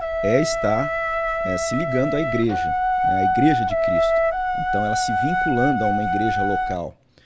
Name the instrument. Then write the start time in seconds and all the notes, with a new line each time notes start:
flute
0.00 E5
2.47 F#5
3.70 E5
4.31 F#5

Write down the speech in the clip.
é estar é, se ligando à igreja, né, à igreja de Cristo. Então, ela se vinculando a uma igreja local.